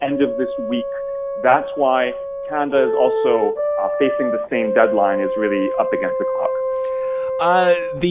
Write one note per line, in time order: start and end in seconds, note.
0.00 2.69 C#5
2.69 3.56 A4
3.56 4.45 D5
4.50 8.08 C5